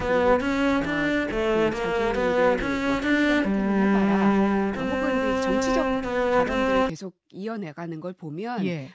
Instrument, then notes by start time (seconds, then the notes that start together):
cello
0.00 B3
0.40 C#4
0.84 D4
1.31 A3
1.72 A#3
2.14 B3
2.61 C#4
3.02 D4
3.44 G3
4.74 C4
6.03 B3
6.47 C4